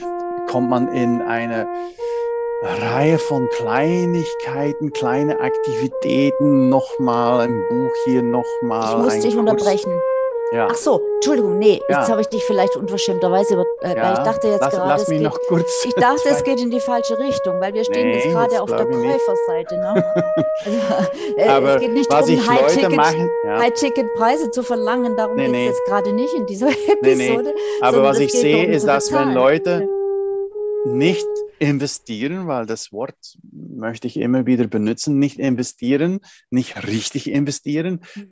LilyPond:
\new Staff \with { instrumentName = "horn" } { \time 4/4 \tempo 4 = 61 f'2 ais'2~ | ais'4 a'4 c''4 ais'4~ | ais'4 gis'4 c''8 ais'8 gis'4 | cis''8 b'8 ais'4 cis''4. b'8~ |
b'4 cis''4 b'4 ais'4 | dis''4 cis''8 gis'8 ais'2~ | ais'4 b'2 gis'4~ | gis'2 g'4 gis'4 | }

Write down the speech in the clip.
kommt man in eine Reihe von Kleinigkeiten, kleine Aktivitäten, nochmal ein Buch hier, nochmal. Ich muss dich unterbrechen. Ja. Ach so, Entschuldigung, nee, ja. jetzt habe ich dich vielleicht unverschämtterweise über, äh, ja. ich dachte jetzt lass, gerade, lass mich geht, noch kurz ich dachte, es geht in die falsche Richtung, weil wir stehen nee, jetzt gerade auf der Käuferseite. Ne? also, äh, Aber es geht nicht darum, High-Ticket-Preise High zu verlangen, darum nee, geht es jetzt gerade nicht in dieser Episode. Aber was ich sehe, ist, dass wenn Leute nicht investieren, weil das Wort möchte ich immer wieder benutzen, nicht investieren, nicht richtig investieren, mhm.